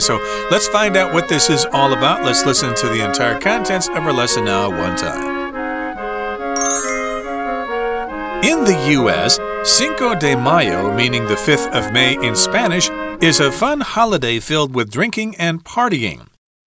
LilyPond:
<<
  \new Staff \with { instrumentName = "flute" } { \time 4/4 \tempo 4 = 141 dis''2 f''4 fis''4 | gis''4 f''4 dis''4 f''4 | fis''4 gis''4 ais''4 gis''4~ | gis''4 fis''2 f''4 |
dis''4 f''4 fis''4 gis''4 | fis''4 f''4 dis''4. f''8 | fis''4 f''4 dis''8 gis''8 fis''4 | f''8 dis''2~ dis''8 cis''4 | }
  \new Staff \with { instrumentName = "oboe" } { \time 4/4 c''2 cis''2 | dis''4 cis''4 c''4 cis''8 c''8 | ais'8 c''8 cis''2 dis''4 | cis''4 gis'4 c''4 cis''4 |
dis''4 cis''2 c''4 | ais'8 c''8 cis''4 c''2 | ais'4 gis'8 ais'8 c''4 cis''8 gis'8~ | gis'8 ais'4. c''4 gis'4 | }
  \new Staff \with { instrumentName = "clarinet" } { \time 4/4 gis'2. ais'4 | dis'4 f'8 fis'8 gis'2 | fis'4 f'4 fis'4 dis'4 | f'4 dis'4 gis'2~ |
gis'2 ais'4 dis'8 f'8 | fis'4 gis'2. | cis'8 dis'8 f'8 g'8 gis'4 cis'8 dis'8 | f'8 fis'4 f'8 dis'4 f'4 | }
  \new Staff \with { instrumentName = "bassoon" } { \time 4/4 gis2 cis'8 c'8 ais4 | c'4 cis'4 gis4 cis'4 | dis'4 f'4 ais4 c'4 | cis'4 c'4 gis4 cis'4 |
c'4 cis'8 c'8 ais4 gis4 | dis4 f8 fis8 gis2 | ais8 c'8 cis'4 gis4 ais8 c'8 | cis'4 fis4 gis4 cis4 | }
>>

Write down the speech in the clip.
So let's find out what this is all about. Let's listen to the entire contents of our lesson now one time. In the U.S., Cinco de Mayo, meaning the 5th of May in Spanish, is a fun holiday filled with drinking and partying.